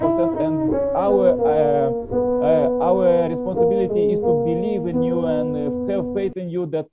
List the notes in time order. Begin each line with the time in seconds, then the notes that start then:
0.00 E4
0.35 D#4
0.71 C#4
1.06 B3
1.38 A#3
2.11 B3
3.55 A#3
3.88 G#3
4.22 A#3
4.92 B3